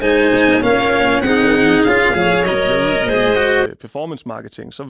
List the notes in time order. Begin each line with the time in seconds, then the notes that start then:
0.00 G#3 D#4 C5 G#5
0.61 A#3 C#4 C#5 F5
1.21 C4 D#4 G#4 F#5
1.83 C#4 F4 F5
2.13 F3 G#4 C#5
2.43 F#3 A#4 D#5
3.06 G#3 G#4 C5
3.35 F#4